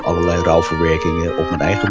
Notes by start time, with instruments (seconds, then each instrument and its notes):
0.00 bassoon A#3, clarinet F4, oboe D5, flute A#5
0.62 clarinet A#4
0.93 clarinet G#4
1.24 bassoon C4, clarinet G4, oboe D#5, flute G#5
1.58 bassoon D4, clarinet F4, oboe F5